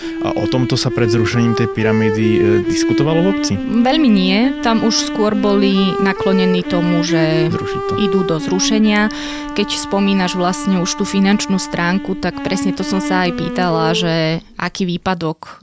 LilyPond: \new Staff \with { instrumentName = "viola" } { \time 4/4 \tempo 4 = 136 e'2 f'4 g'4 | a'4 f'4 e'4 d'4 | c'2 d'2 | c'4 g'4 a'4 d'4 |
e'8 f'8 g'2 cis'4 | d'1~ | d'1 | cis'4 d'4 b4 a4 | }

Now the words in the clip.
A o tomto sa pred zrušením tej pyramídy uh, diskutovalo v obci? Veľmi nie nie. Tam už skôr boli naklonení tomu, že idú do zrušenia. Keď spomínaš vlastne už tú finančnú stránku, tak presne to som sa aj pýtala, že aký výpadok